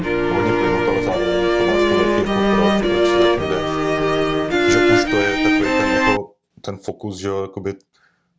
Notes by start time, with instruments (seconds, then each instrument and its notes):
0.00 cello A#2, viola D4, violin F4 A#4
1.11 cello A#3, viola F4, violin A#4 D5
1.68 cello G#3
2.24 cello G3, viola G4, violin D#5
2.81 cello A#3, viola F4, violin D5
3.37 cello D#3, viola G4, violin D#5
4.49 cello D4, viola F4, violin F5
5.03 viola D#4, cello D#4, violin G5
5.61 cello C4, violin C5 A5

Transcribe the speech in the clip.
volně plynout, ale zároveň to máš to velký jako proč, proč si zatím jdeš, že už to je takový ten jako ten fokus, že jo, jakoby,